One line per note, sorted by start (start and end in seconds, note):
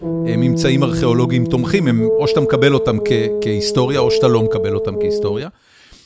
0.01 1.96 E3
1.96 2.95 A3
2.95 3.93 G#3
3.94 4.91 A3
4.91 5.40 G#3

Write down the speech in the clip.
אה, ממצאים ארכיאולוגיים תומכים, הם או שאתה מקבל אותם כהיסטוריה, או שאתה לא מקבל אותם כהיסטוריה.